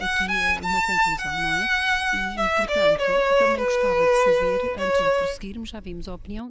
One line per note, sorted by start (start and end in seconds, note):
0.00 0.28 F#5
0.28 0.58 G#5
0.63 1.18 A5
1.18 2.36 F#5
2.36 2.66 E5
2.68 2.98 D5
2.98 3.57 C#5
3.57 4.77 B4
4.77 5.37 C#5